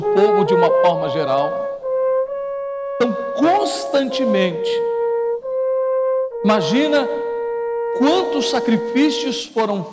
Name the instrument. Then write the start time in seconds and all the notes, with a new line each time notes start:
horn
0.01 G#4
0.46 A#4
0.67 C5
0.89 C#5
1.82 C5
2.26 C#5
4.08 C5
4.51 A#4
5.42 C5
6.31 A#4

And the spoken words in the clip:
povo de uma forma geral. Então, constantemente, imagina quantos sacrifícios foram